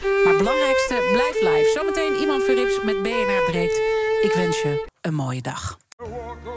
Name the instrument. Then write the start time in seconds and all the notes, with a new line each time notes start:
violin
0.02 G4
0.44 C5
0.88 B4
1.33 A4
1.79 G4
3.10 B4
3.53 A4